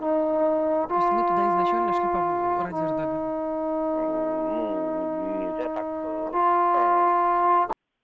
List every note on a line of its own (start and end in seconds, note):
0.00 0.89 D#4
0.89 2.69 F4
2.69 6.32 D#4
6.32 7.68 F4